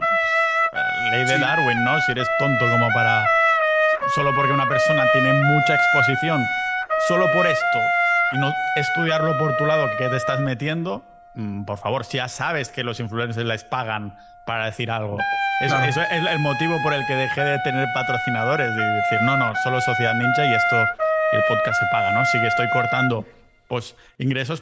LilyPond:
\new Staff \with { instrumentName = "trumpet" } { \time 4/4 \tempo 4 = 83 e''4 fis''4 gis''8 fis''8 e''4 | fis''8 e''8 dis''8 cis''4 dis''4 f''8~ | f''8 fis''4 dis''4 f''4 fis''8~ | fis''8 dis''2 f''4.~ |
f''1~ | f''4 g''4 gis''2 | fis''2 f''4 fis''4 | f''4 dis''4 f''2 | }